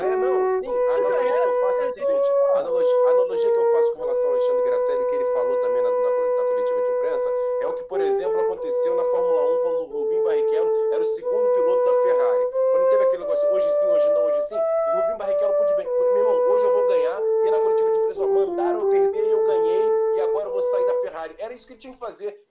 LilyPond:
\new Staff \with { instrumentName = "horn" } { \time 4/4 \tempo 4 = 91 fis'4 b'2 cis''4 | b'4 ais'4 b'2~ | b'1 | g'8 a'8 b'2 a'4~ |
a'4 b'2 c''4 | d''2 e''4 d''4 | b'2 a'4. g'8 | f'8 g'8 a'2 b'4 | }